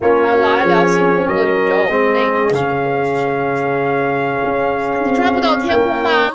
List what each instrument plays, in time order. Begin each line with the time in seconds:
0.00 tuba A#3, trombone C#4, horn F4, trumpet C#5
0.34 horn F#4
0.61 tuba F3, horn G#4
1.27 tuba F#3, horn A#4, trumpet D#5
1.89 tuba G#3, trombone C4, horn G#4
2.51 tuba C#3, trombone C#4, trumpet F5
4.43 tuba C#4
5.04 tuba C4
5.68 tuba A#3, horn A#4, trumpet G5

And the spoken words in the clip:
老老爱聊星空和宇宙，那但它不是一个东西，是让你抓到的一样东西啊，你抓不到天空吗？